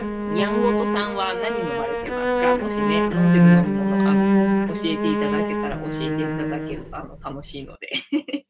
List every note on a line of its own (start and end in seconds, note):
0.00 1.03 G#3
1.03 2.07 A#3
2.08 2.59 B3
2.59 3.11 G#3
3.12 3.63 F3
3.63 4.67 G3
4.67 5.70 G#3
5.72 6.76 D#3